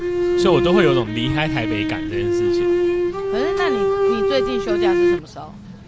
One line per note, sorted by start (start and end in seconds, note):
0.00 1.03 F4
1.06 2.10 D#4
2.11 3.13 F4
3.13 4.66 G4
4.66 5.18 F4